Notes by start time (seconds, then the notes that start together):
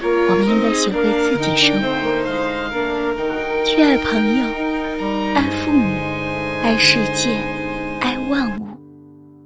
0.00 A#3 F4 A#4 C#5
0.45 C4 D#4 D#5
0.69 G#4
0.89 A#3 D4 A#4 F5
1.36 D#4 G5
1.60 D4
1.81 C4 C5
2.02 A#3
2.23 G#3 F5
2.69 A#3 D4 A#4
3.15 D#3 D#4 G5
4.52 D#4
4.98 G3 A#5
5.42 G#3 C5 G#5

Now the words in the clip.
我们应该学会自己生活，去爱朋友，爱父母，爱世界，爱万物。